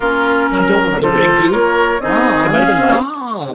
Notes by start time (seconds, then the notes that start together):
0.00 A#3 C#4 F4 A#4
0.51 F#3 A#4
0.99 F3 F4 A4 C5
1.51 A#3 A#4 C#5
1.99 C4 D#4 G#4 D#5
2.51 C#4 F5
2.76 C4